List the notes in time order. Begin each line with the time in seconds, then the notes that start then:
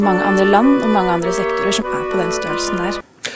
0.00 D4 F#4 A4 D5
0.61 B3 B4
1.20 A#3 G4 C#5 E5
1.80 B3 F#4 B4 D5
2.10 A3
2.44 G#3 F4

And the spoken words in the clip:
mange andre land og mange andre sektorer som er på den størrelsen der.